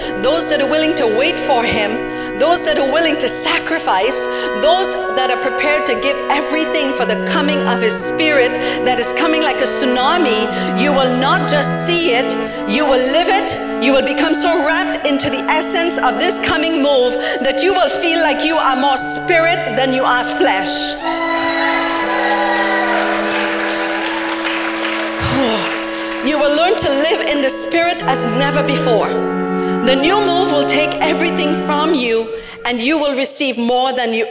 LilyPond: <<
  \new Staff \with { instrumentName = "clarinet" } { \time 4/4 \tempo 4 = 60 b'1 | dis''4 fis''4 dis''4 cis''4 | b'4 dis''4 e''2~ | e''2 fis''4 e''4~ |
e''4 fis''2.~ | fis''4 e''4 d''2 | cis''1 | b'4 a'4 gis'4 a'4 | }
  \new Staff \with { instrumentName = "trumpet" } { \time 4/4 fis'1 | b'4 cis''4. b'4 ais'8 | fis'4 b'2 gis'4 | a'1~ |
a'1~ | a'2 b'2 | a'1 | gis'4 fis'4 f'4 fis'4 | }
  \new Staff \with { instrumentName = "clarinet" } { \time 4/4 dis'1 | fis'1 | dis'4 fis'4 b2 | cis'8 d'8 e'8 cis'8 d'4 cis'4~ |
cis'4 d'2.~ | d'4 e'2.~ | e'1~ | e'8 dis'8 cis'2. | }
  \new Staff \with { instrumentName = "cello" } { \time 4/4 b,1 | b4 ais4 b4 fis4 | b,4 b8 a8 gis8 fis8 e4 | a8 b8 cis'8 a8 d'4 a4~ |
a4 d'2 d4 | d'4 cis'4 gis2 | a1 | e4 fis4 cis4 fis4 | }
>>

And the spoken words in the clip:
those that are willing to wait for Him, those that are willing to sacrifice, those that are prepared to give everything for the coming of His Spirit that is coming like a tsunami, you will not just see it, you will live it, you will become so wrapped into the essence of this coming move that you will feel like you are more spirit than you are flesh. Oh, you will learn to live in the Spirit as never before. The new move will take everything from you, and you will receive more than you